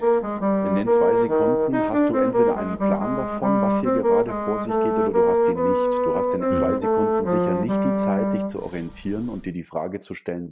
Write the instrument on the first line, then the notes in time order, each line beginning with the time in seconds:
bassoon
0.00 A#3
0.21 G#3
0.39 G3
0.85 A#3
1.27 D#3
1.72 D#4
1.92 D4
2.12 C4
2.32 A#3
2.55 G#3
2.79 G3
2.98 G#3
3.41 G3
3.83 C4
4.02 A#3
4.27 G#3
4.67 A3
5.12 A#3
5.54 B3
6.38 C4
6.80 A3
7.24 F3
7.67 G3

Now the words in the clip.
In den zwei Sekunden hast du entweder einen Plan davon, was hier gerade vor sich geht, oder du hast ihn nicht. Du hast in den mhm. zwei Sekunden sicher nicht die Zeit, dich zu orientieren und dir die Frage zu stellen,